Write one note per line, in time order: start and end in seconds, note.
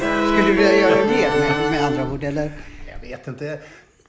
0.00 0.53 G#3
0.00 1.04 E4
0.00 0.55 B4
0.00 0.52 E5
0.54 1.04 A3
0.54 2.12 A4
0.54 1.07 C#5
1.04 2.08 D3
1.04 2.10 D4
1.04 2.11 F#5